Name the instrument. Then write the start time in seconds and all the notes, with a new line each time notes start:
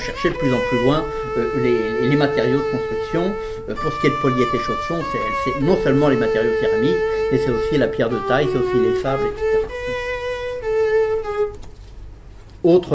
viola
0.00 B4
0.15 C#5
0.34 B4
0.93 A4
3.76 D5
5.00 C#5
5.61 A4
8.10 G4
8.40 F#4
9.04 G#4
9.37 A4
9.68 B4
10.61 A4
11.23 G#4